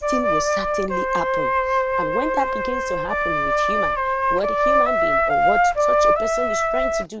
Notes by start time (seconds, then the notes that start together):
0.01 D5
0.89 C5
3.09 D5
3.96 C5
4.42 D5
4.85 E5
5.29 F5
5.75 D5
6.15 E5